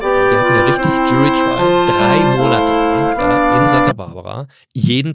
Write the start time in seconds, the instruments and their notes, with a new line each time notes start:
0.00 bassoon B3, clarinet G4, oboe D5, flute G5
0.40 clarinet F4
0.76 bassoon C4, clarinet E4, oboe C5
1.57 bassoon F3, clarinet F4, flute A5
1.97 bassoon G3
2.36 bassoon A3, clarinet E4, flute F5
3.14 bassoon B3, clarinet D4, oboe D5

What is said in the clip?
Ja, wir hatten ja richtig Jury Trial, drei Monate lang, ja, in Santa Barbara, jeden